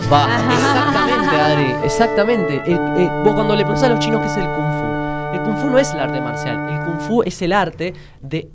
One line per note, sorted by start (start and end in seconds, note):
0.00 0.90 A2
0.00 0.88 C#4
0.00 0.93 E4
0.00 0.89 A4
0.88 1.35 F#3
0.88 2.23 D4
0.88 1.79 F#4
0.88 1.79 D5
1.36 1.78 D3
1.78 2.68 A3
1.78 7.16 A4
1.78 2.70 E5
2.26 2.67 C#4
2.67 7.17 D3
2.67 7.15 D4
2.67 7.18 F#5